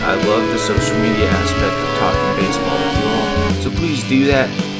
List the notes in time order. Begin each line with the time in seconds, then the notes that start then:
0.00 E4 G#4 B4 E5
0.59 D#4
1.17 C#4 C#5
1.77 B3
2.36 A#3 C#4 F#5
2.94 G#3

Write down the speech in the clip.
I love the social media aspect of talking baseball with you all. So please do that.